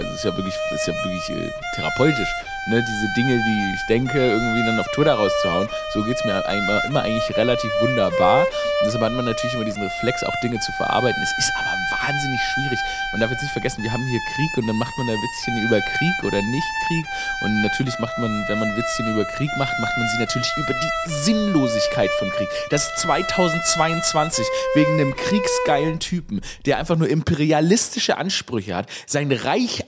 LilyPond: \new Staff \with { instrumentName = "violin" } { \time 4/4 \tempo 4 = 74 dis''2 f''4 g''4~ | g''4 f''4 d''4 dis''4 | f''8 dis''8 d''4 c''8 d''8 dis''4 | f''4 g''2.~ |
g''4 a''4 ais''4 g''4 | a''4 g''4 e''2 | f''4 e''4 d''2 | e''2 c''4 b'4 | }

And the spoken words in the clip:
es ist ja wirklich, ist ja wirklich äh, therapeutisch, ne, diese Dinge, die ich denke, irgendwie dann auf Twitter rauszuhauen, so geht es mir immer, immer eigentlich relativ wunderbar. Und deshalb hat man natürlich immer diesen Reflex, auch Dinge zu verarbeiten. Es ist aber wahnsinnig schwierig. Man darf jetzt nicht vergessen, wir haben hier Krieg und dann macht man da Witzchen über Krieg oder nicht Krieg. Und natürlich macht man, wenn man Witzchen über Krieg macht, macht man sie natürlich über die Sinnlosigkeit von Krieg. Das 2022 wegen einem kriegsgeilen Typen, der der einfach nur imperialistische Ansprüche hat, sein Reich